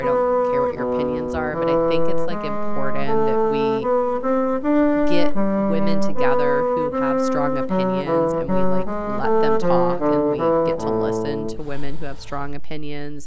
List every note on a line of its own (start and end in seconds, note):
0.00 0.74 B3
0.74 1.51 B2
1.52 2.29 E3
2.29 3.05 G#3
3.05 3.81 A3
3.81 4.20 B3
4.22 4.60 C4
4.62 5.34 D4
5.34 6.11 G3
6.15 6.91 B3
6.91 7.67 C4
7.69 8.04 F#3
8.04 8.43 E3
8.47 8.85 F#3
8.85 9.21 G#3
9.21 9.60 A3
9.60 9.98 F3
9.98 10.36 D3
10.37 10.76 E3
10.77 11.54 A2